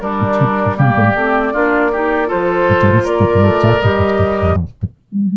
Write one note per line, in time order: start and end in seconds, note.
0.00 1.14 G3
0.00 0.76 G3
0.00 0.77 D4
0.00 0.76 A#4
0.76 1.14 A#3
0.76 1.53 G4
0.76 2.30 D5
1.14 1.52 A3
1.14 1.53 C4
1.53 2.30 A#3
1.53 1.91 D4
1.53 1.91 F4
1.92 2.26 D#4
1.92 2.27 G4
2.26 3.78 F4
2.26 3.03 A4
2.26 3.05 C5
2.32 3.06 F3
3.03 3.42 A#3
3.03 4.55 A#4
3.03 3.81 D5
3.42 3.80 A3
3.81 4.56 G3
3.81 4.56 G4
3.81 4.56 D#5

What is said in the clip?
эцүү талын дунд жариста тиймээ зоо техниктэй тааруулдаг.